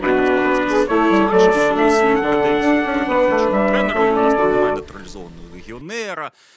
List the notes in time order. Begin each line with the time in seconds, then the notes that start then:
0.00 B2 D4 F#4 B4
0.42 B3
0.68 G#4
0.87 A3 E4 A4 C#5
1.10 G3
1.30 F#3 A3 D5
1.54 D3 D4
1.74 A3 E5
2.00 C#4
2.15 F#5
2.22 D3 D4
2.60 D4
2.85 C#4
3.05 B3 B4
3.30 A3
3.51 G3 E5
3.92 A3 C#4 A4
4.15 D5
4.36 D3 F#4